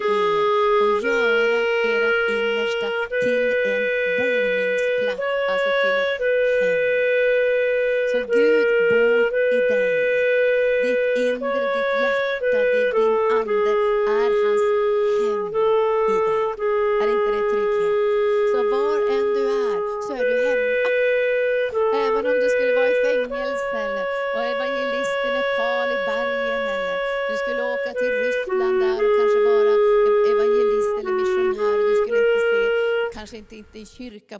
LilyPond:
\new Staff \with { instrumentName = "clarinet" } { \time 4/4 \tempo 4 = 58 gis'4 ais'2 b'4~ | b'4 cis''4 b'2 | ais'4 b'2 cis''4 | b'8 a'8 gis'2 a'4 |
gis'2.~ gis'8 b'8~ | b'4 a'8 b'4 cis''4.~ | cis''2. b'8 fis'8 | gis'2 fis'8 gis'8 ais'4 | }